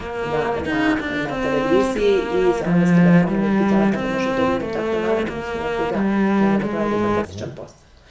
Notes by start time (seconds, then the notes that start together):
0.00 A#3
0.65 D#4
0.99 D4
1.29 C4
1.98 A#3
2.65 F3
3.27 G3
3.94 C4
4.61 A3
5.28 A#3
5.93 G3
6.63 G#3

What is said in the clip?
na, na, na televiziji i zvala nas telefonom i pitala da li možemo da uradimo takve marane. Mi smo rekli da. I onda napravili fantastičan posao.